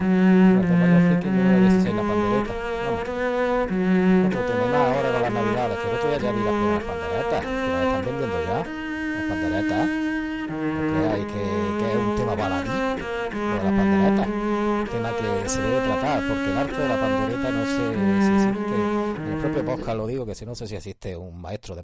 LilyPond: \new Staff \with { instrumentName = "cello" } { \time 4/4 \tempo 4 = 97 fis4 f4 fis4 gis4 | ais4 b4 fis4 b4 | ais8 gis8 ais4 gis4 ais4 | c'4 ais4 dis'2~ |
dis'4 dis4 gis2 | cis'8 c'8 ais8 gis8 g4 gis4 | ais4 c'4 cis'4 c'4 | cis'4 g4 gis4 dis4 | }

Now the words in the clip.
Venga, el de varios frikis número 16, la pandereta, vamos. Otro tema, y más ahora con las navidades, que el otro día ya vi las primeras panderetas, que las están vendiendo ya las panderetas. ¿No creáis que, que es un tema baladí? Lo de las panderetas. Tema que se debe tratar, porque el arte de la pandereta no sé si existe. En el propio podcast lo digo que si no sé si existe un maestro de